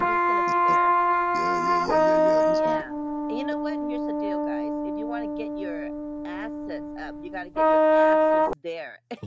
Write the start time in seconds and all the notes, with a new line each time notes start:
0.00 F4
1.90 D#4
2.83 D4
7.55 D#4